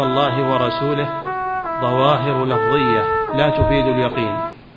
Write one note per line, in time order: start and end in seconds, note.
0.01 1.25 E4
1.25 1.64 F#4
1.64 2.46 E4
2.50 3.28 A4
3.28 4.11 D#4
4.13 4.53 E4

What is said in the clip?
الله ورسوله ظواهر لفظية لا تفيد اليقين.